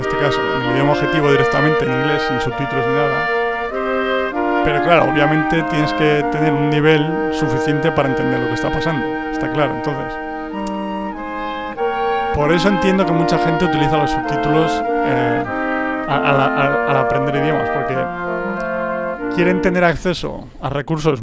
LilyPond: <<
  \new Staff \with { instrumentName = "flute" } { \time 4/4 \tempo 4 = 97 dis''4 f''2 g''4 | f''2 dis''4 f''4 | g''4 f''2 g''4~ | g''1~ |
g''4 ais''4 gis''4 g''4 | gis''4 f''4 g''4 f''4~ | f''4 dis''2 d''4 | dis''4 c''8 ais'8 c''4 ais'4 | }
  \new Staff \with { instrumentName = "oboe" } { \time 4/4 ais'4. c''8 d''4 dis''4 | d''2 c''4 ais'8 gis'8 | g'4 c''4 ais'2~ | ais'1~ |
ais'2 c''4 cis''4 | c''4 ais'2 c''4 | ais'8 gis'8 g'4 f'2 | g'4 f'2. | }
  \new Staff \with { instrumentName = "clarinet" } { \time 4/4 g'4 f'4 ais'2~ | ais'2 g'4 f'4 | dis'2 d'4 dis'4~ | dis'1~ |
dis'2. ais'4 | dis'4 f'4 dis'2 | d'4 dis'4 c'4 ais4~ | ais4. a16 g16 a4 d'4 | }
  \new Staff \with { instrumentName = "bassoon" } { \time 4/4 dis'4 d'4 ais4 dis'4 | ais2 c'4 d'4 | dis'4 gis4 ais4 dis4~ | dis2. dis'4~ |
dis'4 g4 gis4 ais4 | c'4 d'4 dis'4 a4 | ais4 c'4 a4 ais4 | dis4 f2 ais,4 | }
>>